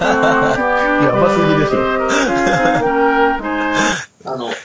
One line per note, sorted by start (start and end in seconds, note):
0.00 0.56 A3
0.00 0.57 C4
0.00 0.53 F#4
0.00 0.55 C5
0.53 1.11 B3
0.53 0.82 B3
0.53 1.10 G4
0.53 1.68 D5
0.82 1.11 D4
1.11 1.68 G3
1.11 2.25 G4
1.11 1.70 B4
1.68 2.22 C4
1.68 1.98 C5
1.68 2.24 D#5
1.98 2.26 A#4
2.22 2.50 C#4
2.22 2.53 F4
2.22 2.82 G#4
2.22 2.81 F5
2.55 2.78 C4
2.55 2.83 D#4
2.78 3.34 A#3
2.78 3.38 C#4
2.78 3.38 G5
2.85 3.42 A#4
3.38 3.92 G#3
3.38 3.92 D#4
3.38 3.92 C5
3.38 3.92 G#5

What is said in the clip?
やばすぎでしょ。あの、